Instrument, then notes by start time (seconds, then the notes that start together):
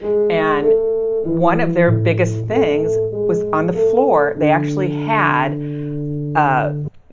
tuba
0.01 G#3
0.62 A3
1.25 E3
1.86 A2
2.50 A3
3.11 G#3
3.74 A3
4.35 D3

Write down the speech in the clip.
And one of their biggest things was on the floor, they actually had uh,